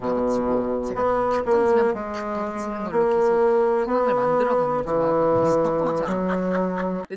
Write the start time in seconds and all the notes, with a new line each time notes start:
0.00 B2
0.94 B3
1.45 A#3
1.94 G#3
2.91 A#3
3.86 B3
4.85 E3
6.07 F#3